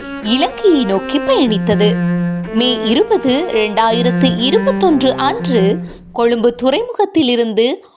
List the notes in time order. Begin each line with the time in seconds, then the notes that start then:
0.00 C#4
0.26 C4
0.49 A#3
0.95 C4
1.46 F3
2.45 A3
2.94 A#3
3.90 F3
4.41 G3
4.87 C3
5.39 F3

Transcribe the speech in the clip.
இலங்கையை நோக்கி பயணித்தது. மே இருபது இரண்டாயிரத்து இருபத்தொன்று அன்று கொழும்பு துறைமுகத்திலிருந்து